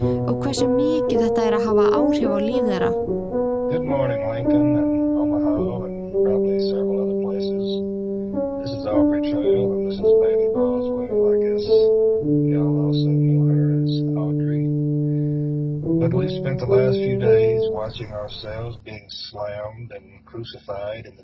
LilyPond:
\new Staff \with { instrumentName = "tuba" } { \time 4/4 \tempo 4 = 108 b,4 b4 ais4 gis8 d'8 | cis'8 b8 ais8 fis8 b4 cis'4 | d'2 fis4 g4~ | g2. cis'4 |
d'4 g4 a4 b4 | gis4 a4 d2~ | d1~ | d8 e8 fis4 g4 a4 | }